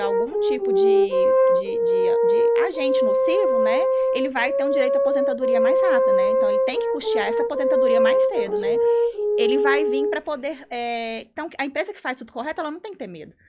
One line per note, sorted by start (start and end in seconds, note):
0.00 0.27 A#4
0.30 0.57 G#4
0.58 1.09 G4
1.09 1.62 C5
1.65 2.72 A#4
2.73 4.34 C5
4.35 5.39 C#5
5.39 6.73 C5
6.73 6.99 A#4
7.03 7.23 A4
7.23 7.50 A#4
7.53 8.33 C5
8.33 8.46 A#4
8.48 8.61 G#4
8.61 9.13 A#4
9.13 10.21 G#4